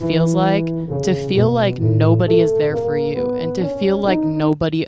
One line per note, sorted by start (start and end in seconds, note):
0.00 0.88 E3
0.89 1.35 C#3
1.36 1.80 B2
1.80 2.25 A2
2.26 2.71 A3
2.73 3.14 A#3
3.14 3.59 B3
3.59 4.04 C#4
4.07 4.52 D#4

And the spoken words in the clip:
feels like to feel like nobody is there for you and to feel like nobody